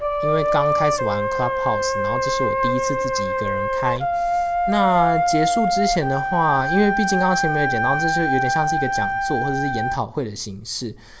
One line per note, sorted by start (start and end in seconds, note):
0.00 0.97 D5
0.97 3.97 C5
3.99 5.99 F5
5.99 9.97 G5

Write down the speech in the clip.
因为刚开始玩 Clubhouse，然后这是我第一次自己一个人开。那结束之前的话，因为毕竟刚刚前面有讲到，这就有点像是一个讲座或者是研讨会的形式，